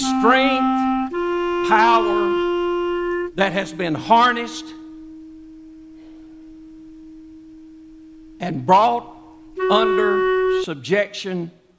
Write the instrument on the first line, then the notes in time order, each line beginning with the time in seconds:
clarinet
0.00 C4
1.10 F4
3.29 D#4
9.56 F#4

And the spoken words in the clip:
strength, power that has been harnessed and brought under subjection